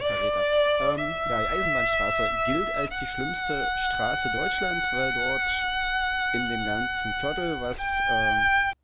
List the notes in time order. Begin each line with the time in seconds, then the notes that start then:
0.00 D5
0.96 E5
2.90 F#5
7.78 G5